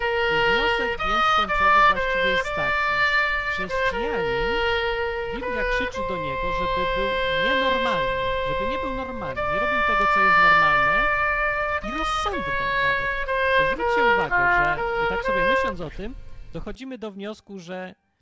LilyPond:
\new Staff \with { instrumentName = "oboe" } { \time 4/4 \tempo 4 = 122 ais'2 dis''4 d''4 | c''4 d''2~ d''8 c''8 | ais'2. b'4 | c''1~ |
c''2. d''4~ | d''1 | dis''4 cis''2 c''4 | ais'4 f'4 ais'4 c''4 | }